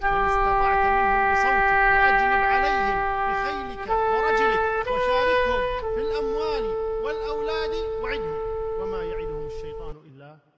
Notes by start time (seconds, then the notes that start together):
0.00 G4
3.87 A4
4.85 B4
5.82 A4